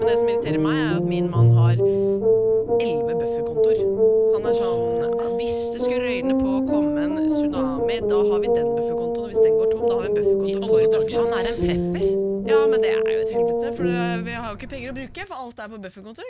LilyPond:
\new Staff \with { instrumentName = "tuba" } { \time 4/4 \tempo 4 = 135 ais4 dis4 f4 ais,4 | g4 a4 ais2 | a8 g8 a4 ais2~ | ais4 b4 c'4 d'4 |
dis'8 d'8 c'8 ais8 gis4 ais4~ | ais4 a4 ais8 gis8 g4 | a4 ais4 f4 g4 | a2 ais4 f4 | }